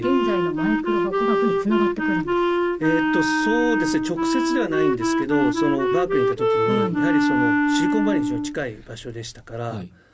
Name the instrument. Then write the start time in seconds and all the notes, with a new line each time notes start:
clarinet
0.00 F4
0.54 D#4
0.83 F4
1.10 G4
1.67 F4
1.95 D#4
2.24 F4
2.78 D#4
4.13 E4
4.68 F#4
4.97 E4
5.26 D4
5.52 E4
5.76 F#4
6.07 G4
6.36 A4
6.91 D4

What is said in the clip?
現在のマイクロ波科学につながってくるんですか、えーっとそうですね。直接ではないんですけどそのバークリーにいた時に、はい。やはりそのシリコンバレーに非常に近い場所でしたから、はい。